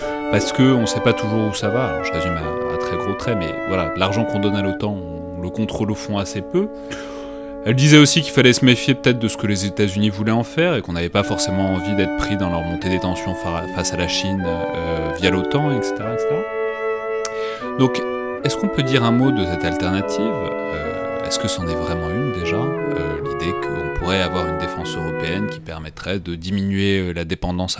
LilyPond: <<
  \new Staff \with { instrumentName = "trumpet" } { \time 4/4 \tempo 4 = 75 fis''4 g''4 fis''8 e''8 d''4 | e''4 fis''4 e''2~ | e''1~ | e''2 fis''4. g''8 |
a''2 g''4 fis''4 | e''2 d''4 e''4 | fis''4 e''2 d''4~ | d''8 b'8 cis''8 b'8 a'4 b'4 | }
  \new Staff \with { instrumentName = "saxophone" } { \time 4/4 a'4 b'4 cis''4 b'4~ | b'8 a'2.~ a'8~ | a'1~ | a'1~ |
a'2 b'4 a'8 b'8 | cis''2 b'4 a'8 g'8 | fis'4 b'4 cis''4 fis'4 | gis'2 fis'2 | }
  \new Staff \with { instrumentName = "horn" } { \time 4/4 d'2 cis'4 fis'4 | e'4 d'4 cis'2~ | cis'1~ | cis'2 d'2 |
e'4 cis'4 d'8 e'8 fis'8 g'8 | a'2 fis'4 e'4 | d'2 cis'4 d'8 fis'8 | e'4 f'4 cis'4 b4 | }
  \new Staff \with { instrumentName = "tuba" } { \time 4/4 d'8 cis'8 b4 ais4 b4 | cis'4 d'4 a2~ | a1~ | a2 d'2 |
cis'4 fis4 b8 cis'8 d'4 | a2 b4 cis'4 | d'4 gis4 ais4 b4 | e8 d8 cis4 fis4 dis4 | }
>>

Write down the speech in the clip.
parce que on ne sait pas toujours où ça va. Alors je résume à, très gros traits, mais voilà, l'argent qu'on donne à l'OTAN, on le contrôle au fond assez peu. Elle disait aussi qu'il fallait se méfier peut-être de ce que les États-Unis voulaient en faire et qu'on n'avait pas forcément envie d'être pris dans leur montée des tensions face à la Chine euh, via l'OTAN, etc., etc. Donc est-ce qu'on peut dire un mot de cette alternative? Euh, Est-ce que c'en est vraiment une déjà? Euh, L'idée qu'on pourrait avoir une défense européenne qui permettrait de diminuer euh, la dépendance